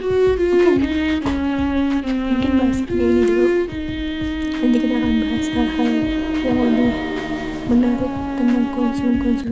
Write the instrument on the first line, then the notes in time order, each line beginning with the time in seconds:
viola
0.00 F#4
0.37 F4
0.81 D#4
1.21 C#4
2.02 C4
2.88 F4
3.68 D#4
7.82 C#4